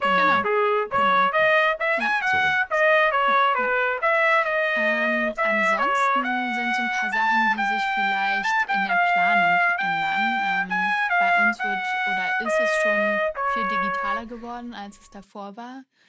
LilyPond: \new Staff \with { instrumentName = "trumpet" } { \time 4/4 \tempo 4 = 135 cis''4 gis'4 cis''4 dis''4 | e''8 gis''8 fis''4 dis''4 cis''4 | b'4 e''4 dis''2 | e''4 cis''4 fis''2 |
a''4 g''2 a''8 g''8 | f''2 g''2 | gis''4 f''4 fis''2 | dis''2 cis''2 | }